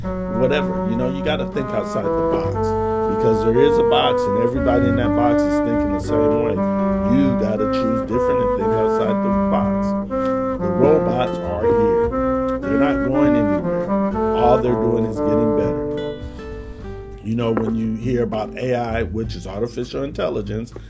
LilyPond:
\new Staff \with { instrumentName = "bassoon" } { \time 4/4 \tempo 4 = 119 fis2. gis4 | e4 a2 ais4 | b4 cis'4 d'2 | d4 g2 c'4 |
b4 a4 g2 | c'4 f2 ais4 | c'4 cis'4 d'4 f8 g8 | a4 a,4 d2 | }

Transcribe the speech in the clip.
whatever. You know, you got to think outside the box because there is a box and everybody in that box is thinking the same way. You got to choose different and think outside the box. The robots are here. They're not going anywhere. All they're doing is getting better. You know, when you hear about AI, which is artificial intelligence,